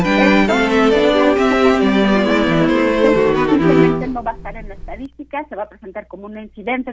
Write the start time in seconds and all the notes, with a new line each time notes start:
0.00 G3 D4 B4 G5
0.46 A3 C4 A4 F5
0.69 E5
0.90 B3 D4 D5
1.13 G4
1.36 C4 E5
1.80 G3 D5
2.03 B3
2.14 F4
2.24 G#3 E4
2.47 E3
2.67 A3 C5
2.91 A3
3.14 D#3 F#4
3.35 B3 B4
3.46 C4 A4
3.57 E3 B3 E4 G4